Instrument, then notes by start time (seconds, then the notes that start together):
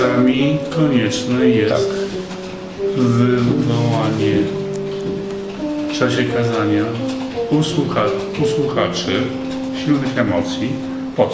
tuba
0.00 D4
0.39 C#4
0.70 B3
1.37 A3
1.75 G3
2.12 F#3
2.77 G3
3.46 D3
4.18 G3
5.58 D4
6.29 A#3
6.98 C4
7.34 A#3
7.69 F3
8.01 G3
8.37 A3
8.74 F3
9.03 C4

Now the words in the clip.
Czasami konieczne jest Tak. Wywołanie w czasie kazania u, słucha, u słuchaczy silnych emocji. Po co?